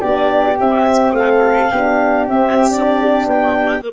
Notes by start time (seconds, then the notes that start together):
0.00 B3 D4 G4 D5
0.59 C4 E5
1.12 A3 A4 F5
1.71 B3 D4 G4
2.27 C4 E5
2.69 D4 D5
3.26 B3 G5